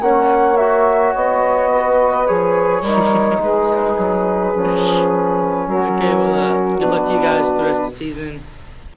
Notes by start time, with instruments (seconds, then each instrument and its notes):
0.00 bassoon A#3, trombone C#4, saxophone C#5, flute F#5
0.56 trombone F#4, flute E5
1.14 bassoon B3, flute D#5
1.70 saxophone B4
2.26 bassoon F3, trombone G#4, flute C#5
2.81 bassoon G3, trombone D#4, saxophone A#4
3.38 bassoon G#3, saxophone G#4, flute B4
3.98 bassoon F#3
4.54 bassoon F3, trombone C#4
5.66 bassoon F#3, saxophone F#4, flute A#4
6.79 bassoon B2, trombone D4, flute B4